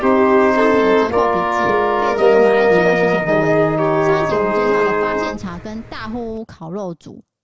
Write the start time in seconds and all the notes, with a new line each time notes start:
0.00 C4 D#4 G4 C5
0.55 A4
1.10 A#3 F4 A#4 D5
1.65 G#3
2.16 G3 A#3 D#5
2.69 F3
3.21 D#3 D#4 G#4
3.77 G4 C#5
4.29 G#3 G#4 C5